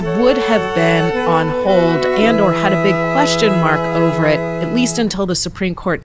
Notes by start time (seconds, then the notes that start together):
0.00 A3 A4 C#5 F#5
0.57 F#3
1.12 B3 B4
1.65 F#4 E5
2.23 E3 G#4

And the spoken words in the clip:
would have been on hold and or had a big question mark over it at least until the supreme court